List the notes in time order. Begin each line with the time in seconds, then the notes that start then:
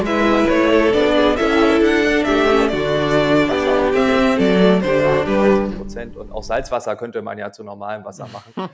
0.00 G#3 B4 E5
0.07 E4
0.48 A3 C#5
0.70 A4
0.92 B3 D4 D5
1.15 G#4
1.36 C#4 E4 A4 E5
1.80 D4 F#5
2.04 D4
2.24 A3 G4 E5
2.50 C#4
2.68 D3 D4 F#4 D5
3.48 B3 G4
3.93 C4 E5
4.36 F#3 A4 D5
4.58 A3
4.80 D3 D4 G4 C5
5.03 F#4
5.25 G3 G4 B4